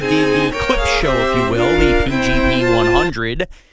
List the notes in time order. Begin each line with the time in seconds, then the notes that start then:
0.00 C4 D#4 G#4 G#5
0.50 A#3 A#4 C#5 G5
0.78 G#4 F5
1.02 C4 G4 C5 E5
1.51 D4 F4
1.57 A#4 F5
2.08 C4 E4 C5 G5
2.59 F4 A5